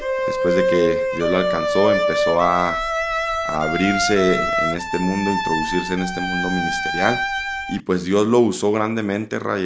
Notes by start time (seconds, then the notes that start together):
0.00 C5
1.20 D5
2.39 E5
3.60 F5
4.15 E5
4.77 A5
5.97 G5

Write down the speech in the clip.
después de que Dios lo alcanzó, empezó a, a abrirse en este mundo, introducirse en este mundo ministerial. Y pues Dios lo usó grandemente, Ray.